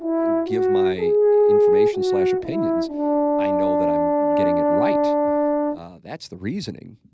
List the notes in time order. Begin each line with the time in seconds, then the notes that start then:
0.00 E4
0.47 F#4
0.98 G#4
1.93 F#4
2.43 E4
2.88 D4